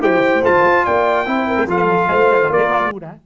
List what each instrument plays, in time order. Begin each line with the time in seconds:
0.00 tuba E4, trombone G4, horn C5, trumpet G5
0.44 tuba F4, trombone F4, trumpet A5
0.85 tuba A#3, horn D5, trumpet G5
1.26 tuba C4, trombone E4, horn C5
1.47 horn A#4
1.66 tuba F3, trombone F4, horn A4, trumpet F5
2.08 tuba A3, horn C5
2.50 tuba A#3, horn A#4, trumpet D5